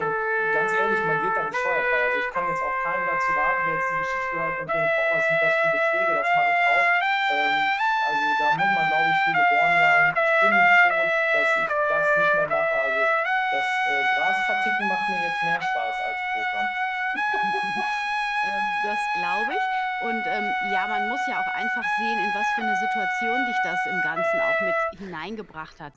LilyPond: \new Staff \with { instrumentName = "trumpet" } { \time 4/4 \tempo 4 = 77 a'2 b'4 c''4~ | c''2 e''2 | f''4 g''4 a''4 g''4 | f''4 e''8 f''8 e''4 d''4 |
e''4 fis''2 gis''4 | fis''2 gis''2~ | gis''4 fis''2. | gis''4 fis''2 e''4 | }